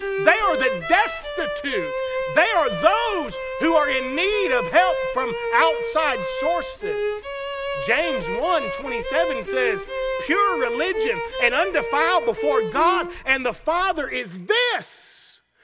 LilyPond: \new Staff \with { instrumentName = "violin" } { \time 4/4 \tempo 4 = 146 g'4 c''4 e''4 d''4 | c''2 d''2 | c''2~ c''8 b'4 c''8~ | c''8 ais'2 c''4.~ |
c''8 gis'4 cis''2 c''8 | ais'8 cis''4 ais'8 c''4 g'4 | c''4 ais'4. a'8 ais'8 c''8 | d''8 ais'4. a'4 f'4 | }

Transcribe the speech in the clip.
They are the destitute. They are those who are in need of help from outside sources. James 1 27 says, Pure religion and undefiled before God and the Father is this